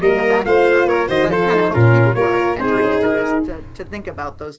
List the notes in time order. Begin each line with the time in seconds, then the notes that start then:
0.00 G3 A#3 A#4 D#5
0.44 A3 F4 C5 F5
0.85 A#3 A#4 C#5
1.07 D#3 F#4 C5 D#5
1.26 F3 F4 A4 C5
1.51 D#4
1.72 A#2 C#4 F4 A#4
2.14 A#3 F4 A#4 C#5
2.58 C4 D#4 G#4 C5
2.81 C#4
3.01 D#4 A#4